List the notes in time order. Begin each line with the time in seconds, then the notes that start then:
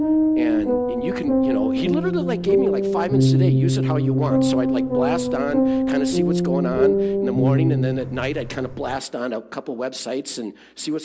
0.00 D#4
0.65 B3
1.27 C4
1.84 F3
2.46 G3
3.10 C3
4.28 C4
4.90 B3
5.52 C4
6.12 F3
6.75 G3
7.34 C3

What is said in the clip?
And, and you can, you know, he literally like gave me like five minutes a day, use it how you want. So I'd like blast on, kind of see what's going on in the morning. And then at night, I'd kind of blast on a couple websites and see what's